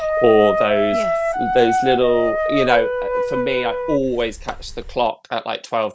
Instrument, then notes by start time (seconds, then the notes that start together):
flute
0.00 D#5
0.67 E5
1.32 F#5
1.99 D#5
2.67 B4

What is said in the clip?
or those Yes. those little, you know, uh, for me, I always catch the clock at like 12,